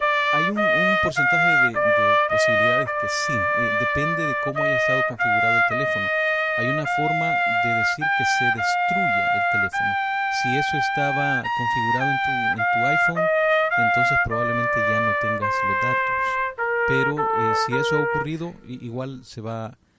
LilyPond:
\new Staff \with { instrumentName = "trumpet" } { \time 4/4 \tempo 4 = 105 d''4 dis''4 f''4 d''4 | dis''4 d''2. | dis''4 f''4 dis''2 | f''2 g''4 f''4~ |
f''4 g''2. | ais''4 g''4 f''4 dis''4 | f''4 d''2 c''4~ | c''4 ais'4 a'4 ais'4 | }